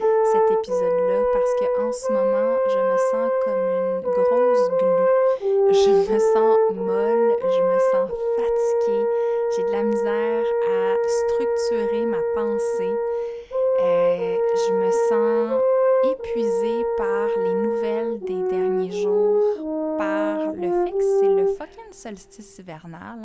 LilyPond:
\new Staff \with { instrumentName = "horn" } { \time 4/4 \tempo 4 = 89 a'4 b'2 c''4~ | c''2 b'4 c''4 | g'4 a'4 ais'4 c''4 | ais'1~ |
ais'1 | c''4 ais'2 c''4 | ais'2. fis'4 | gis'4 dis'4. f'8 g'4 | }